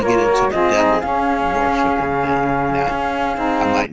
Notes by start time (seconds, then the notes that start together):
0.00 A#3 F4 A#4 C#5
0.29 F#4
0.50 C4 F4 G#4 D#5
0.73 D#4
1.00 C#4 F5
1.99 C#3
2.89 C#4
3.35 C4 D#4